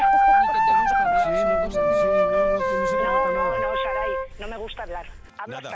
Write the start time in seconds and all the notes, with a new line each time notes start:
0.00 G5
0.43 A5
0.85 G5
1.05 F5
1.24 E5
1.72 D5
2.58 C5